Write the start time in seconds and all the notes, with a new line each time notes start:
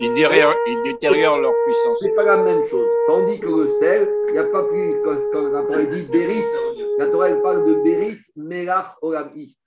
0.00 A#4
1.02 A4
1.33 A#4
2.03 A4
2.69 A#4
3.39 G#4
6.08 A#4
6.76 G#4